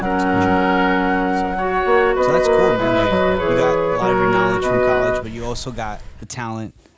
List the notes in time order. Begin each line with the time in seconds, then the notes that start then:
0.00 F#3 C#4 A#4 F#5
1.57 F#4 C#5
1.85 A#3
2.15 B3 B4 D#5
2.42 A#3
2.76 G#3 E4 E5
3.04 F#3 F#4 D#5
3.37 E3 G#4 C#5
3.99 F#3 F#4 A#4
4.60 B2 B4 D#5